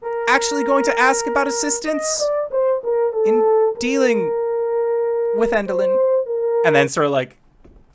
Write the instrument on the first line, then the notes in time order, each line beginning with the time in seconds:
horn
0.02 A#4
1.85 D#5
2.18 D5
2.50 C5
2.83 A#4
3.12 A4
3.75 A#4
5.66 C5
6.26 A#4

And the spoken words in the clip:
actually going to ask about assistance in dealing with Endelyn, and then sort of like,